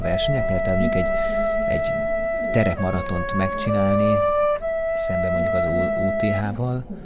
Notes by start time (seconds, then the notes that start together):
0.00 E5
2.76 C#5
3.65 D5
4.60 E5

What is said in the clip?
versenyeknél, tehát mondjuk egy, egy terepmaratont megcsinálni, szemben mondjuk az UTH-val,